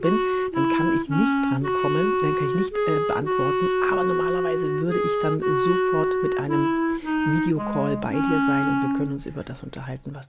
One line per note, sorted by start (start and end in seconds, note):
0.00 0.51 F#4
0.51 1.05 E4
1.06 1.60 C#4
1.61 2.69 F#4
2.70 3.22 G#4
3.22 4.85 F#4
4.87 5.38 G#4
5.38 6.45 F#4
6.45 6.99 E4
7.02 7.53 D#4
7.53 8.07 G#3
8.09 9.17 C#4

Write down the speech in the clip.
bin, dann kann ich nicht drankommen, dann kann ich nicht äh, beantworten, aber normalerweise würde ich dann sofort mit einem Videocall bei dir sein und wir können uns über das unterhalten, was